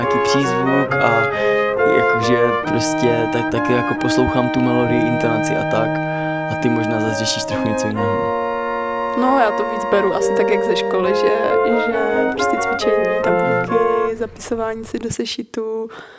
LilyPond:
<<
  \new Staff \with { instrumentName = "trumpet" } { \time 4/4 \tempo 4 = 136 cis''4. dis''8 f''4 dis''4 | f''4 d''4 g''2 | gis''4 g''2.~ | g''1~ |
g''4 gis''4 ais''2~ | ais''1~ | ais''4 gis''4 f''4 fis''4 | f''4 dis''4 f''4 cis''4 | }
  \new Staff \with { instrumentName = "horn" } { \time 4/4 gis'4 ais'8 c''8 cis''4 c''4~ | c''4 ais'2.~ | ais'1~ | ais'1~ |
ais'4 c''4 cis''2~ | cis''1~ | cis''4 c''2 ais'4 | gis'8 ais'8 c''2 ais'4 | }
  \new Staff \with { instrumentName = "trombone" } { \time 4/4 f'4 fis'4 gis'2 | f'2 dis'2 | f'4 dis'2.~ | dis'1~ |
dis'2 f'2~ | f'2. ais4~ | ais4 f'4. dis'8 cis'8 dis'8 | f'8 fis'8 gis'4 a'4 f'4 | }
  \new Staff \with { instrumentName = "tuba" } { \time 4/4 cis'4 fis4 cis4 gis4 | a4 ais4 dis4 dis'4 | d'4 dis'2 dis4~ | dis2. dis'4 |
cis'4 c'4 ais2~ | ais2. g4~ | g4 gis4 a4 ais8 c'8 | cis'4 gis8 fis8 f4 ais4 | }
>>